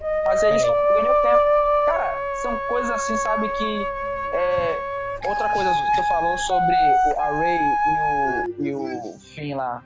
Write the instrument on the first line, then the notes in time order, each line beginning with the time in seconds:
flute
0.00 D#5
0.63 D5
1.92 C#5
5.20 G#5
6.48 F#5
7.17 G#5